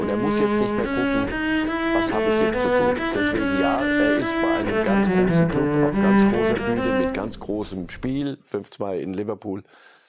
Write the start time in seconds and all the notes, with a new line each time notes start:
0.00 G#3
0.84 C#4
1.30 D#4
1.67 E4
2.11 A3
2.53 B3
2.98 E4
3.14 D4
3.37 C#4
3.79 D4
4.20 E4
4.70 A3
4.86 G3
5.06 F#3
5.28 E3
5.51 D3
5.93 G3
6.34 A3
6.58 A#3
6.76 C4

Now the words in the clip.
Und er muss jetzt nicht mehr gucken, was habe ich jetzt zu tun? Deswegen ja, er ist bei einem ganz großen Club auf ganz großer Bühne mit ganz großem Spiel, 5-2 in Liverpool,